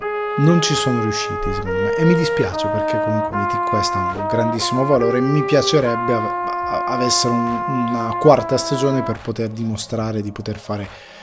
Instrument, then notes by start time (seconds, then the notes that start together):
trombone
0.00 G#4
1.65 A#4
2.52 D#4
3.32 F4
4.16 D#4
4.59 F4
4.99 G4
5.84 F4
8.33 E4